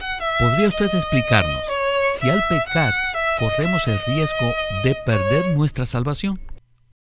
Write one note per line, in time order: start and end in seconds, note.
0.00 0.20 F#5
0.20 0.69 E5
0.70 1.68 D#5
1.68 2.17 C#5
2.20 2.66 E5
2.66 3.14 F#5
3.14 3.38 E5
3.38 3.62 D#5
3.63 3.86 E5
3.86 5.08 D#5
5.10 5.59 C#5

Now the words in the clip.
¿podría usted explicarnos si al pecar corremos el riesgo de perder nuestra salvación?